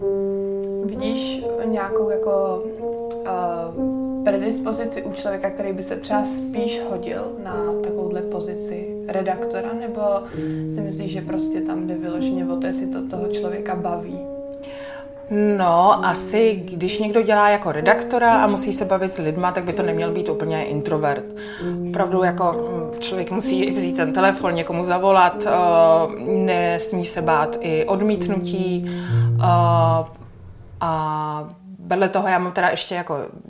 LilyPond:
\new Staff \with { instrumentName = "tuba" } { \time 4/4 \tempo 4 = 64 g4 c'8 ais8 a4 ais4 | c'4 cis'4. c'8 ais4 | gis2 ais4 dis4 | dis'4 c'4 gis4 cis'4~ |
cis'4 fis4 gis4 ais8 c'8 | cis'4 gis2 f4 | ais4 c'4 cis'4 gis4 | a4 ais4 f4 ais,4 | }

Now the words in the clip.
Vidíš nějakou jako uh, predispozici u člověka, který by se třeba spíš hodil na takovouhle pozici redaktora, nebo si myslíš, že prostě tam jde vyloženě o to, jestli to toho člověka baví? No, asi když někdo dělá jako redaktora a musí se bavit s lidma, tak by to neměl být úplně introvert. Opravdu jako mm, člověk musí vzít ten telefon, někomu zavolat, eh, nesmí se bát i odmítnutí eh, a vedle toho já mám teda ještě jako